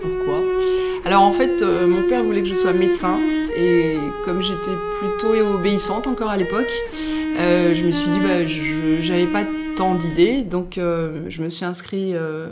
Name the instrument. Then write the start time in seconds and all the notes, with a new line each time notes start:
viola
0.00 F#4
1.04 F4
2.50 F#4
2.73 F4
3.00 D#4
3.48 A#4
3.95 G#4
6.40 A#4
6.92 D#4
7.90 D4
8.41 D#4